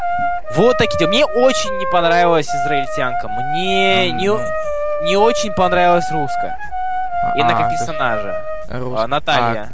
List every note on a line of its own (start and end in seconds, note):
0.00 0.40 F5
0.44 0.82 D#5
0.82 1.23 D5
1.24 1.64 D#5
1.64 2.02 C5
2.02 2.42 A#4
2.47 2.85 F5
2.85 3.03 D#5
3.03 3.23 F5
3.25 3.64 F#5
3.64 4.04 F5
4.06 4.26 F#5
4.28 4.64 D#5
4.64 5.45 D5
5.45 5.85 D#5
5.87 6.26 F#5
6.26 6.46 F5
6.46 6.56 F#5
6.57 6.67 G#5
6.69 7.09 F#5
7.09 7.88 F5
7.88 8.68 D#5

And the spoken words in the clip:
Вот такие дела. Мне очень не понравилась израильтянка. Мне М, не, ну, не очень понравилась русская. а- Именно а, как персонажа. гос- а, Наталья.